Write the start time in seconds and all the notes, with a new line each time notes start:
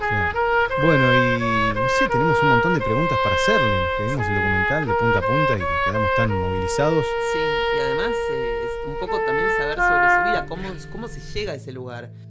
0.00 G#4
0.34 A#4
0.69 C5
1.39 C#5
1.74 C5
2.09 A#4
2.79 C5
4.18 G#4
4.86 A#4
5.20 C5
5.59 C#5
5.92 C5
6.28 A#4
9.07 A4
9.76 F4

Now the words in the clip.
Claro. Bueno, y no sé, tenemos un montón de preguntas para hacerle, los que vimos el documental de punta a punta y que quedamos tan movilizados. Sí, y además eh, es un poco también saber sobre su vida, cómo, cómo se llega a ese lugar.